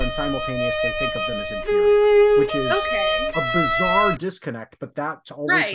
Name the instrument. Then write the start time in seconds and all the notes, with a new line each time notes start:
violin
0.00 D#5
1.66 G#4
2.48 D#5
3.32 E5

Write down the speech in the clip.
and simultaneously think of them as inferior, which is okay. a bizarre disconnect, but that's always right.